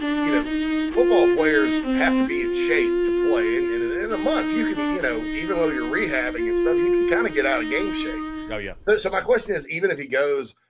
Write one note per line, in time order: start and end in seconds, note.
0.00 0.44 D4
0.44 0.89 D#4
0.94 1.37 F4
1.37 1.83 D#4
1.83 2.27 C4
2.27 4.09 F4
4.10 4.75 D#4
4.75 4.98 D4
5.01 6.37 D#4
6.37 7.27 F4
7.27 8.64 D#4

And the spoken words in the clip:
you know, football players have to be in shape to play. And, and, in a month, you can, you know, even though you're rehabbing and stuff, you can kind of get out of game shape. Oh, yeah. So, so my question is even if he goes,